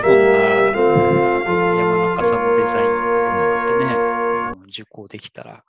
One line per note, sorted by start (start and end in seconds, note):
0.00 0.73 G3
0.00 0.72 A#3
0.00 0.73 G4
0.00 0.74 E5
0.73 1.46 A3
0.73 1.45 C4
0.73 1.45 F4
0.73 2.19 F5
1.45 2.18 F3
1.45 4.53 F4
1.45 2.17 A4
2.19 4.54 A#3
2.19 4.54 A#4
2.19 4.54 C#5